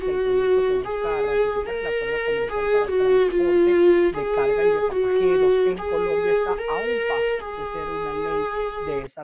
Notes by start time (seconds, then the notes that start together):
0.00 F#4
0.84 G#4
1.66 A#4
2.48 G#4
2.88 F#4
3.31 F4
4.14 G#4
4.91 F#4
5.78 G#4
6.58 A#4
7.39 G#4